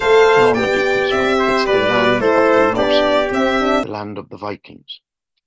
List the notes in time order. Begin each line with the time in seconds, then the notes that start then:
0.00 A3 A4 C5 F5
0.53 B3 G4 D5 G5
1.10 C4 E5
1.38 C5
1.66 G3 B4 D5
1.94 F#4
2.19 A3 E4 A4 C5
2.71 B3 D4 G4 D5
3.30 C4 E5
3.59 D4